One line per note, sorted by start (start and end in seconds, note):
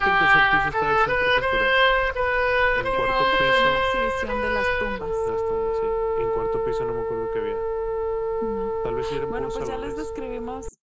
0.00 0.71 G4
0.73 1.07 A4
1.07 1.41 B4
1.41 2.12 C5
2.15 2.84 B4
2.84 4.27 C5
4.28 4.99 B4
4.99 10.69 A4